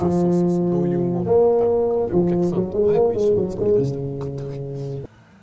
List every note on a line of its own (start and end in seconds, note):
0.00 1.25 F3
1.25 2.09 A#3
2.12 2.53 F3
2.55 2.73 F#3
2.73 2.94 G#3
2.94 3.14 A#3
3.14 3.35 G#3
3.36 3.57 F#3
3.59 3.78 G#3
3.78 5.03 C#3